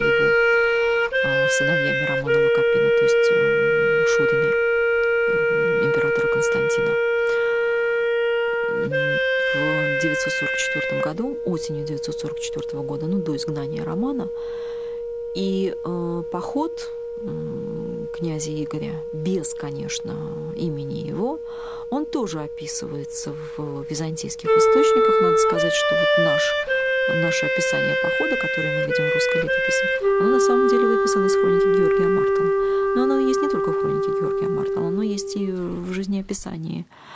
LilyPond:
\new Staff \with { instrumentName = "clarinet" } { \time 4/4 \tempo 4 = 54 ais'4 c''4 ais'2~ | ais'1 | c''2 ais'2~ | ais'1~ |
ais'1~ | ais'2 a'4 d''4 | c''2 b'8 c''8 g'4~ | g'1 | }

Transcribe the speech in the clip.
его сыновьями Романа Локопина, то есть Шурины– императора Константина. В 944 году, осенью 944 года, ну, до изгнания Романа, и э, поход князя Игоря, без, конечно, имени его, он тоже описывается в византийских источниках. Надо сказать, что вот наш наше описание похода, которое мы видим в русской летописи, оно на самом деле выписано из хроники Георгия Мартала. Но оно есть не только в хронике Георгия Мартала, оно есть и в жизнеописании